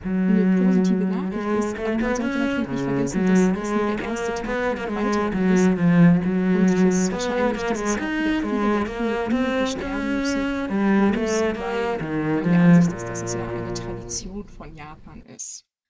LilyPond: \new Staff \with { instrumentName = "cello" } { \time 4/4 \tempo 4 = 135 fis2. gis4 | a8 b8 cis'4 cis4 fis4 | gis4 ais4 b8. ais16 gis4 | fis4 f4 fis2 |
b4 ais8 gis8 dis'4 gis4 | ais4 c'4 cis'2 | g4 a4 ais4 dis4 | f4 ais,2. | }